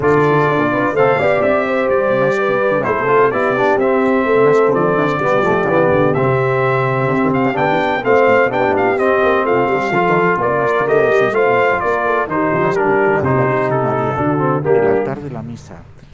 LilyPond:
<<
  \new Staff \with { instrumentName = "trumpet" } { \time 4/4 \tempo 4 = 127 d''2 f''4 e''4 | d''2 c''4 d''4 | e''2 d''2~ | d''4 e''2~ e''8 f''8 |
g''4 f''4 g''8 f''8 dis''4 | f''2 d''4 dis''4 | f''4 d''4 c''4 ais'4 | c''4 a'2 g'4 | }
  \new Staff \with { instrumentName = "horn" } { \time 4/4 a'4. b'8 c''8 d''4 c''8~ | c''4 b'4 a'4 g'4~ | g'4 a'2 g'4~ | g'1~ |
g'4 c''4 g'2 | f'8 g'8 a'4 ais'2 | c''4 ais'8 a'8 g'2~ | g'2 fis'4 d'4 | }
  \new Staff \with { instrumentName = "trombone" } { \time 4/4 f'2 a'8 g'4.~ | g'2 e'8 f'8 e'8 d'8 | c'2. b8 a8 | b4 c'2. |
d'4 c'4 d'4 c'4~ | c'4 f'2 g'4 | f'2 dis'4 d'4 | dis'2 d'8 c'8 ais4 | }
  \new Staff \with { instrumentName = "tuba" } { \time 4/4 d4 d'4 a8 b8 c'4 | g2 a4 b4 | c'4 a4 f8 d8 g8 f8 | e8 d8 c2 c'4 |
b4 a4 b4 c'8 ais8 | a8 g8 f4 ais4 a8 g8 | a4 ais4 dis8 f8 g4 | c2 d4 g4 | }
>>